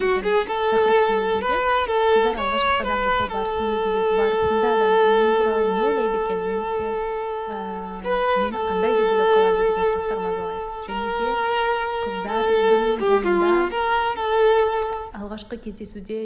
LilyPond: \new Staff \with { instrumentName = "violin" } { \time 4/4 \tempo 4 = 127 fis'8 gis'8 a'2 b'4 | a'4 cis''4 b'4 a'4~ | a'1~ | a'1~ |
a'4 b'4 a'2~ | a'2. ais'4~ | ais'2 a'4. g'8 | f'4 ais'4 a'2 | }